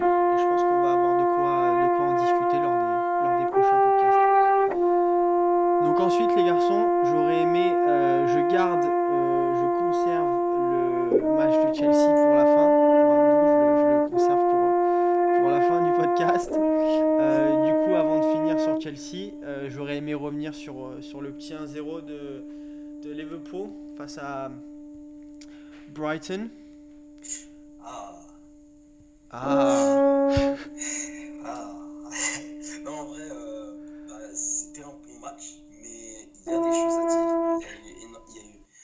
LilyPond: \new Staff \with { instrumentName = "horn" } { \time 4/4 \tempo 4 = 51 f'2. g'4 | f'1~ | f'4. dis'8 d'2 | f'2 dis'2 |
d'1~ | d'1~ | d'4 cis'4 d'2~ | d'2. e'4 | }